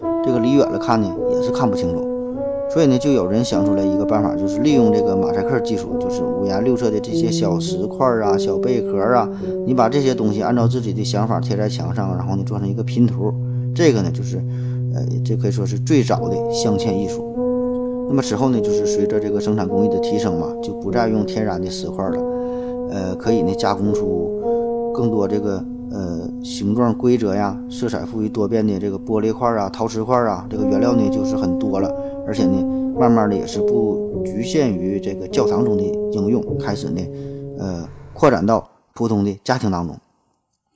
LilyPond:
\new Staff \with { instrumentName = "tuba" } { \time 4/4 \tempo 4 = 51 e'4 b4 cis'4 d'4 | ais4 b4 e8 fis8 g4 | fis4 b,2.~ | b,4.~ b,16 ais4 b4 gis16~ |
gis8. ais4 fis4 b4 ais16~ | ais16 gis8 ais4 b2~ b16~ | b2 c'4 cis'8 c'8 | ais8 gis8 fis4 gis4 cis4 | }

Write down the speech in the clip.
这个离远了看呢也是看不清楚。所以呢，就有人想出来一个办法，就是利用这个马赛克技术，就是五颜六色的这些小石块啊、小贝壳啊，你把这些东西按照自己的想法贴在墙上，然后呢做成一个拼图。这个呢，就是呃，这可以说是最早的镶嵌艺术。那么此后呢，就是随着这个生产工艺的提升嘛，就不再用天然的石块了，呃，可以呢加工出更多这个呃形状规则呀、色彩富于多变的这个玻璃块啊、陶瓷块啊，这个原料呢就是很多了，而且呢，慢慢的也是不局限于这个教堂中的应用，开始呢，呃，扩展到普通的家庭当中。